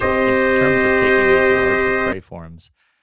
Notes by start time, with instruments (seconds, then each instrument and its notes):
0.00 tuba C4, viola G4, trumpet C5 D#5